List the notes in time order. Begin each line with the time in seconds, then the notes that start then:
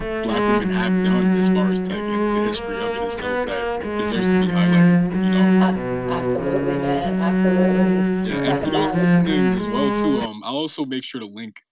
0.00 A3
0.29 G#3
0.63 F#3
1.92 G#3
2.54 A#3
3.21 B3
3.47 A#3
3.83 G#3
4.15 F#3
4.46 F3
5.14 F#3
5.75 B2
6.39 C#3
7.02 F#3
8.30 C#3
8.63 D#3
8.93 F3
9.27 F#3
9.57 G#3